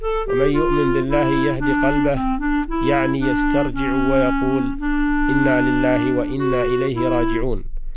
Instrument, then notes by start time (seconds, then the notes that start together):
clarinet
0.00 A4
0.26 G4
0.52 F4
1.07 E4
1.57 D4
2.12 C4
2.38 D4
2.67 E4
3.17 D4
3.71 C#4
4.78 D4
6.36 F#4
6.93 E4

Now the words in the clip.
ومن يؤمن بالله يهد قلبه يعني يسترجع ويقول إنا لله وإنا إليه راجعون